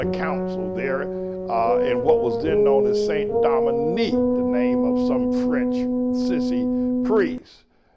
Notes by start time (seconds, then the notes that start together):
0.01 F#3
1.64 B3
2.04 A#3
2.47 G#3
3.28 A#3
4.10 B3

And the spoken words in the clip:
a council there uh, in what was then known as Saint Dominique, the name of some French sissy priest.